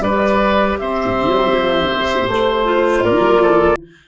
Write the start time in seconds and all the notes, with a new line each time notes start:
0.00 G3 G4 B4 D5
0.78 C4 C5 E5
2.27 A3 C5
2.65 F4
3.03 A#3 A#4 D5
3.42 A4